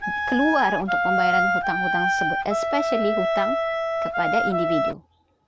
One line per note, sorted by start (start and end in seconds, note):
0.00 0.82 G#5
0.87 1.62 F5
1.62 2.44 G5
2.48 4.12 E5
4.12 4.51 F5
4.51 4.92 E5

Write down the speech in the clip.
keluar untuk pembayaran hutang-hutang tersebut. Especially hutang kepada individu.